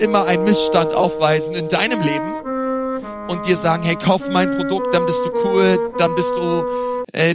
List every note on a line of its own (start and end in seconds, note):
0.00 1.85 D#3
1.85 2.43 D#4
2.43 3.01 C4
3.01 4.17 G#3
4.18 4.75 C#4
4.75 5.31 B3
5.31 5.89 A#3
5.92 7.05 B3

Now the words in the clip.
immer einen Missstand aufweisen in deinem Leben und dir sagen, hey, kauf mein Produkt, dann bist du cool, dann bist du, ey,